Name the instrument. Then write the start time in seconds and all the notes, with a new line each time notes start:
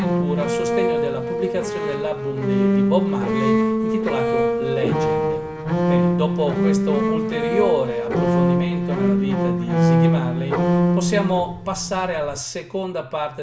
double bass
0.00 F3
0.41 A#3
1.62 G#3
2.41 G3
3.26 A3
4.08 A#3
4.90 D#3
5.69 F3
6.53 G3
6.93 A3
7.31 A#3
8.14 F3
8.94 G3
9.32 F3
9.70 E3
10.56 F3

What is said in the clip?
in tour a sostegno della pubblicazione dell'album di Bob Marley intitolato Legend. Bene, dopo questo ulteriore approfondimento nella vita di Ziggy Marley, possiamo passare alla seconda parte